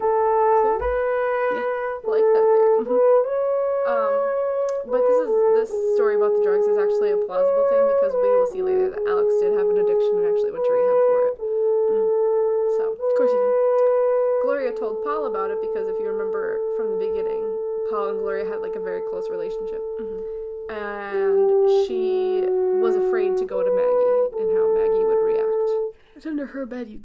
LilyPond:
\new Staff \with { instrumentName = "horn" } { \time 4/4 \tempo 4 = 74 a'4 b'4. a'4 b'8 | cis''2 b'8 a'8 gis'4~ | gis'4 cis''4 b'8 fis'8 gis'4~ | gis'4 b'4 a'2 |
b'2 a'2~ | a'1~ | a'2 g'4 fis'4~ | fis'4 b'4 a'2 | }